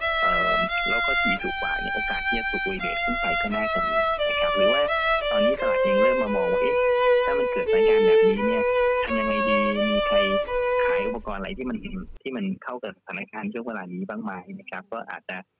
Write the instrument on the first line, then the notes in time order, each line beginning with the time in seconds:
violin
0.00 E5
0.68 F5
1.39 G5
2.79 F5
3.51 E5
4.18 D5
4.87 E5
5.21 D5
5.58 C5
6.26 B4
7.66 A4
8.36 B4
9.07 C#5
9.74 D5
10.47 B4